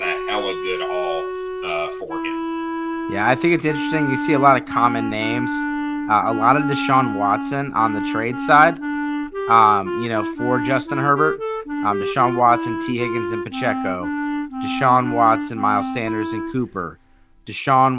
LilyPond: \new Staff \with { instrumentName = "clarinet" } { \time 4/4 \tempo 4 = 116 fis'1 | e'2. d'4~ | d'4 cis'4 d'2 | cis'2. d'4 |
cis'4 d'4 g'4 f'8 e'8 | d'4 e'8 g'8 a'8 d'8 g'8 f'8 | e'4 f'4 c'4 d'4 | c'4 d'4 c'4 e'4 | }